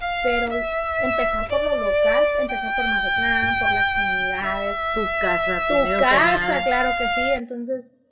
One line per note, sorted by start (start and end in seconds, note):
0.00 0.49 F5
0.50 1.48 E5
1.50 2.48 D5
2.48 4.43 G5
4.43 6.39 E5
6.40 7.38 F5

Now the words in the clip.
Pero empezar por lo local, empezar por Mazatlán, por las comunidades. Tu casa, Tu casa, claro que sí. Entonces,